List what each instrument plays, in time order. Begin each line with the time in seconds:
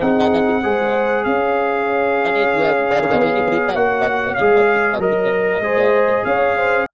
0.00 tuba C4, trombone D#4, horn G#4, trumpet F#5
0.63 tuba G#3, trombone G#4, horn C5
1.24 tuba C#4, horn C#5, trumpet F5
3.12 tuba B3
3.74 tuba A#3, trombone F#4, trumpet F#5
4.34 tuba G#3, trombone G#4, trumpet F5
4.98 tuba F#3, trombone A#4, trumpet D#5
5.60 tuba G#3, trombone G#4, horn C5
6.24 tuba C#4, horn C#5, trumpet F5
6.56 horn C5